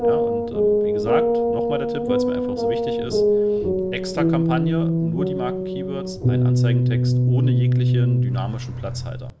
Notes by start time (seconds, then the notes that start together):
0.00 A#3
0.53 G#3
1.05 A#3
2.07 B3
2.56 A#3
3.10 G#3
3.63 F#3
4.15 E3
5.15 F#3
6.23 B2